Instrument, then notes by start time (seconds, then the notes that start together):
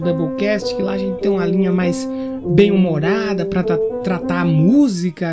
tuba
0.01 C4
0.61 B3
1.20 G3
1.81 C4
2.44 F3
3.01 G3
3.62 A3
3.89 B3
4.21 C4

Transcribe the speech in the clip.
Doublecast, que lá a gente tem uma linha mais bem humorada para tratar a música,